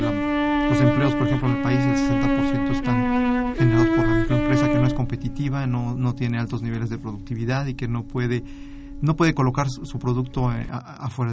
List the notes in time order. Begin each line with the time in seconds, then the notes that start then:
0.00 D4
1.44 C#4
2.83 B3
3.57 E4
4.28 D4
4.98 C#4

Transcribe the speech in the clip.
los empleos, por ejemplo, en el país, el 60% están generados por la microempresa que no es competitiva, no, no tiene altos niveles de productividad y que no puede no puede colocar su, producto eh, afuera